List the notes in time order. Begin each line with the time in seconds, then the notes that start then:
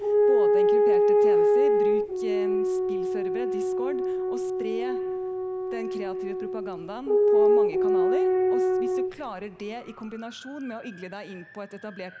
0.00 G#4
2.08 F#4
7.06 G#4
7.72 F#4